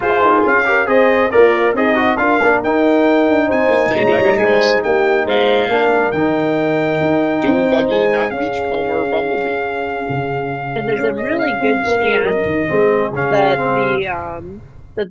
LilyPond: <<
  \new Staff \with { instrumentName = "trumpet" } { \time 4/4 \tempo 4 = 137 c''4 f''4 dis''4 d''4 | dis''4 f''4 g''2 | gis''4 ais''4 gis''4 g''4 | f''2 g''2~ |
g''2 gis''4 f''4~ | f''1~ | f''4. dis''8 f''2 | dis''2 f''2 | }
  \new Staff \with { instrumentName = "horn" } { \time 4/4 gis'4. ais'8 c''4 f'4 | dis'4 ais'2. | c''4 cis''4 c''4 g'4 | c''4 ais'2.~ |
ais'4 c''2 gis'4~ | gis'1~ | gis'2. ais'4~ | ais'4 gis'2. | }
  \new Staff \with { instrumentName = "trombone" } { \time 4/4 f'4. g'8 gis'4 ais'4 | gis'8 fis'8 f'8 d'8 dis'2~ | dis'1~ | dis'4 d'4 dis'2~ |
dis'2. cis'4~ | cis'1~ | cis'1~ | cis'4 c'4 cis'4 c'4 | }
  \new Staff \with { instrumentName = "tuba" } { \time 4/4 f'8 dis'8 cis'4 c'4 ais4 | c'4 d'8 ais8 dis'4. d'8 | c'8 ais8 gis8 g8 gis4 ais4 | gis4 ais4 dis2 |
dis'4 c'4 gis4 cis'4~ | cis'2. cis4~ | cis4 cis'4. c'8 ais8 gis8 | fis8 dis8 gis4 cis2 | }
>>